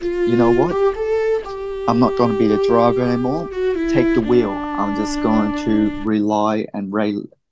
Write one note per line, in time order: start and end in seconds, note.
0.01 0.70 F4
0.70 0.93 G4
0.95 1.42 A4
1.44 3.52 G4
3.52 3.75 F#4
3.75 4.22 E4
4.23 6.07 D4